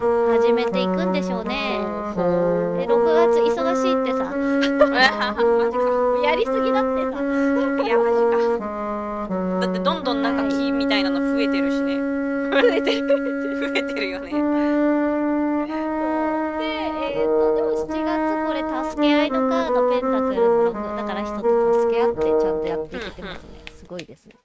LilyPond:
\new Staff \with { instrumentName = "bassoon" } { \time 4/4 \tempo 4 = 84 ais4 fis4 gis4 f4 | ais4 c'4 cis'4 gis8 ais8 | b4 c'4 cis'4 ais4 | gis4 fis4 cis'2~ |
cis'1 | d'2 dis'2 | dis4 dis'4. d'8 c'8 b8 | c'8 ais8 gis4 ais4 dis4 | }